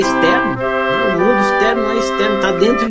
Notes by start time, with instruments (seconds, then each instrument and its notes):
0.00 bassoon C3, clarinet E4, oboe G4, flute C5
0.54 bassoon C4, clarinet G4, oboe C5, flute E5
1.17 bassoon B3, oboe D5, flute G5
1.73 bassoon C4, oboe C5, flute E5
2.63 oboe D5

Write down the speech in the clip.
externo, né? o mundo externo não é externo, está dentro